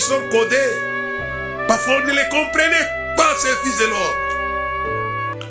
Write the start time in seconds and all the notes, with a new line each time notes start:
0.00 C#5
1.57 D5
2.14 E5
3.21 C#5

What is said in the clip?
sont codées, parfois on ne les comprenait pas, ces fils de l'homme.